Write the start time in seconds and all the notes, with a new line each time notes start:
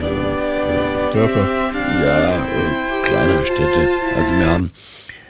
0.00 B3 D4 G4 D5
1.12 C4 E5
1.72 D4 F5
2.29 E4 C5 G5
2.89 G4
3.44 F4 A5
4.01 E4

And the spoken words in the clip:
Dörfer. ja, äh, kleinere Städte. Also wir haben